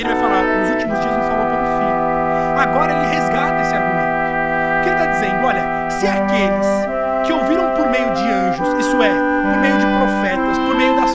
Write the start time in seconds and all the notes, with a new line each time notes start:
0.00 B2 D#4 A4 F#5
0.44 E5
0.85 E3 B3 G4
5.99 G3 D5
6.85 C4 E5
8.13 F5
8.57 B3 D4 G5
9.42 G3 B4
10.29 C4 E4 C5
10.72 A5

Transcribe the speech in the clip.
ele vai falar, nos últimos dias não falou pelo filho. Agora ele resgata esse argumento. O que ele está dizendo? Olha, se aqueles que ouviram por meio de anjos, isso é, por meio de profetas, por meio das